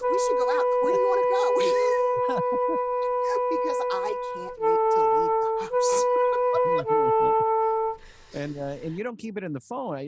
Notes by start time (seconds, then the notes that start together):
0.00 B4
4.57 A4
5.70 B4
6.83 A4